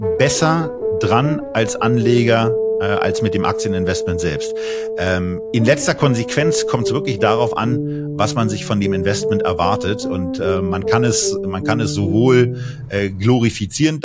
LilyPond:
\new Staff \with { instrumentName = "tuba" } { \time 4/4 \tempo 4 = 150 a8 b8 c'8 b8 a4 d'8 cis'8 | b8 a8 g4 a2~ | a1~ | a2 d'8 cis'8 b4 |
a4 g4 a4 d4~ | d4 fis4 g4 a4 | b4 c'4 g4 a4 | g4 d4 e4 b,4 | }